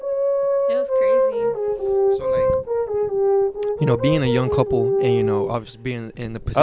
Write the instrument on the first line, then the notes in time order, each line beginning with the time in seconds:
horn
0.00 C#5
0.88 C5
1.32 A#4
1.54 G#4
1.78 G4
2.19 C5
2.66 A#4
2.87 G#4
3.08 G4
3.55 G#4
3.77 A#4
3.99 C5
4.24 A#4
4.44 G#4
4.65 G4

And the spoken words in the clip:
Yeah. It was crazy. So like, you know, being a young couple, and you know, obviously being in the position.